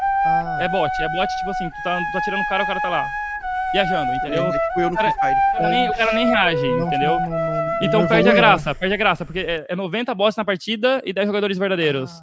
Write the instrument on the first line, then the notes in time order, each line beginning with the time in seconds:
flute
0.00 G5
0.43 F#5
1.71 G#5
3.41 F#5
4.28 E5
4.69 F#5
4.94 A5
5.16 G5
5.53 F#5
6.00 E5
6.43 B4
6.84 F#5
7.29 E5
8.14 D5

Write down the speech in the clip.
Ah. É bot. É bot, tipo assim, tu tá, tu tá tirando o cara, o cara tá lá. Viajando, entendeu? É, é tipo eu no Free Fire. O cara, nem, o cara nem reage, não, entendeu? Não, não, então perde a graça, né? perde a graça, porque é, é 90 bots na partida e 10 jogadores verdadeiros.